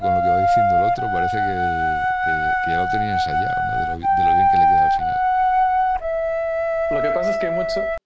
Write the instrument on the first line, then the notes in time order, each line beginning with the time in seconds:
flute
0.00 F5
0.95 F#5
4.01 G5
4.98 F#5
6.00 E5